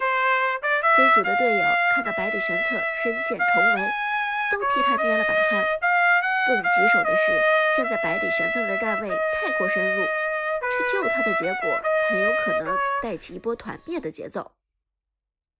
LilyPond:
\new Staff \with { instrumentName = "trumpet" } { \time 4/4 \tempo 4 = 147 c''4. d''8 e''4 f''4~ | f''4 e''2.~ | e''16 f''4 gis''2 cis''8.~ | cis''16 dis''2 f''4 fis''8.~ |
fis''16 f''4 dis''2 e''8.~ | e''2~ e''16 dis''4.~ dis''16~ | dis''2 b'4 e''4 | fis''8 e''8 dis''2 cis''4 | }